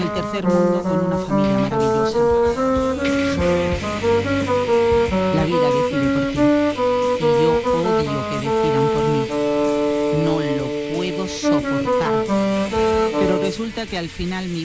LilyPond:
\new Staff \with { instrumentName = "bassoon" } { \time 4/4 \tempo 4 = 142 gis4 f4 fis4 g4 | a4 ais4 c'4 cis'4 | f4 gis8 ais8 cis'8 b8 ais4 | fis4 b4 cis'4 d'4 |
b4 ais4 b8 a8 gis4 | a2 d2~ | d2. d'8 cis'8 | b8 a8 g4 a4 d4 | }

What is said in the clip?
el tercer mundo con una familia maravillosa. La vida decide por ti y yo odio que decidan por mí. No lo puedo soportar. Pero resulta que al final mi